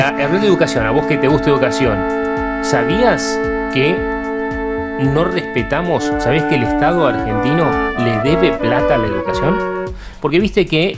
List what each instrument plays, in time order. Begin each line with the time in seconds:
0.00 bassoon A3, clarinet C#4, oboe A4, flute E5
5.95 bassoon D3, clarinet D4, flute F#5
6.60 bassoon D4
6.94 bassoon C#4, clarinet E4
7.27 bassoon B3, clarinet D4, oboe D5
7.57 bassoon A3, clarinet C#4
7.91 bassoon G#3, clarinet B3, flute E5
8.23 bassoon A#3, clarinet C#4, oboe C#5
8.57 bassoon B3, clarinet D4, oboe B4, flute D5
8.92 clarinet E4
9.10 flute C#5
9.24 bassoon F#3, clarinet F#4, oboe A#4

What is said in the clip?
hablando de educación, a vos que te gusta educación, ¿sabías que no respetamos, sabés que el Estado argentino le debe plata a la educación? Porque viste que